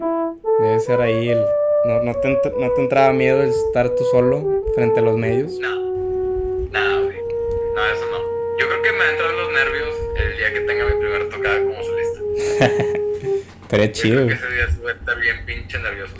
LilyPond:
\new Staff \with { instrumentName = "horn" } { \time 4/4 \tempo 4 = 143 e'4 a'4 b'8 cis''8 d''4~ | d''4 cis''4 b'4 a'4~ | a'4 b'4. g'8 a'4~ | a'8 g'8 fis'2. |
g'4 ais'2.~ | ais'1~ | ais'4 gis'2 g'4 | ais'4 gis'2~ gis'8 g'8 | }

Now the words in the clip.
Debe ser ahí el. ¿No, no, te, no te entraba miedo el estar tú solo frente a los medios? No. Nada, güey. No, eso no. Yo creo que me entran los nervios el día que tenga mi primera tocada como solista. Estaría Yo chido. creo que ese día sí voy a estar bien pinche nervioso.